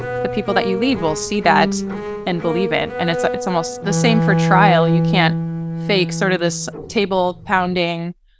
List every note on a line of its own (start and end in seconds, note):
0.00 0.45 B3
0.45 0.93 A#3
0.94 1.43 G#3
1.43 1.91 G3
1.92 2.41 G#3
2.41 2.88 A#3
2.88 3.84 B3
3.84 6.74 E3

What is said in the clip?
the people that you lead will see that and believe it. And it's it's almost the same for trial. You can't fake sort of this table pounding